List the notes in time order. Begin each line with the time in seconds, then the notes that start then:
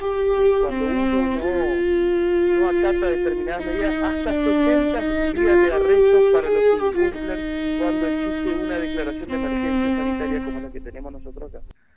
0.00 G4
0.69 C4
1.41 F4
3.59 D#4
4.27 D4
4.97 D#4
5.36 F4
5.71 G4
6.44 G#4
6.79 G4
6.94 F4
7.13 D#4
9.27 C4